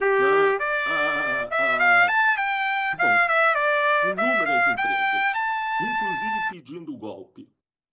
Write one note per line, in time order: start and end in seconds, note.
0.00 0.59 G4
0.59 1.48 D5
1.50 1.79 E5
1.79 2.08 F5
2.08 2.37 A5
2.37 2.96 G5
2.98 3.28 F5
3.28 3.54 E5
3.54 4.14 D5
4.17 4.45 E5
4.45 4.75 F5
4.77 5.34 G5
5.34 6.53 A5